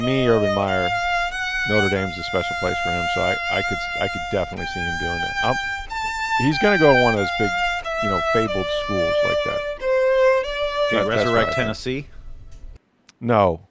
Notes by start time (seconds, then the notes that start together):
0.00 D#5
0.67 F5
1.31 F#5
1.95 F5
4.56 G5
5.90 A5
6.51 G5
7.17 F5
7.84 E5
8.47 D5
9.80 C5
10.43 D5
11.11 E5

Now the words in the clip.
me, Urban Meyer, Notre Dame's a special place for him. So I, I could I could definitely see him doing that. Um, he's going to go to one of those big, you know, fabled schools like that. Can That- you that's what resurrect. Tennessee? No,